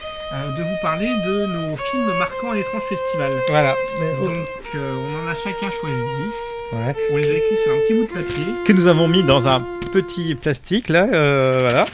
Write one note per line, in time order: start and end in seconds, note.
0.00 1.73 D#5
1.77 2.30 C#5
2.30 4.60 C5
4.63 6.93 A#4
6.93 8.09 A4
8.09 10.40 F4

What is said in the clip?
euh, de vous parler de nos films marquants à l'étrange festival. Voilà. Donc euh, on en a chacun choisi 10. Ouais. On les a écrits sur un petit bout de papier. Que nous avons mis dans un petit plastique là. euh, voilà.